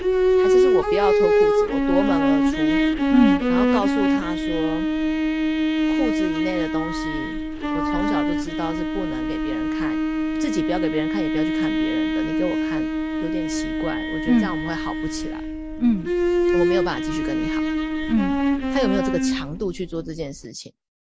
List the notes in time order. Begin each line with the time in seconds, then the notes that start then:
0.00 F#4
0.82 G#4
1.69 C#4
2.52 D#4
2.98 C#4
3.40 B3
3.81 C#4
4.21 D#4
7.61 D4
8.47 D#4
16.05 F4
16.90 D#4
18.17 C#4
18.60 C4